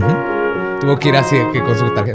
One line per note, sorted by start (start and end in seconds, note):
0.00 0.26 A#3
0.00 1.01 C#4
0.00 0.52 F4
0.00 1.01 A#4
0.27 0.53 G#3
0.52 1.03 F#3
0.52 1.54 F#4
1.03 1.29 F3
1.03 1.54 D#4
1.03 1.53 C5
1.29 1.55 D#3
1.53 2.06 F3
1.53 2.06 C#4
1.53 2.06 G#4
1.53 2.05 C#5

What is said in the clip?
Ujú. Tuvo que ir así de que con su tarjeta.